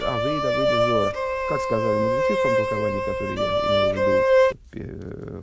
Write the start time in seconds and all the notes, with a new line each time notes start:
0.00 D5
1.14 C5
3.36 D5
3.96 C5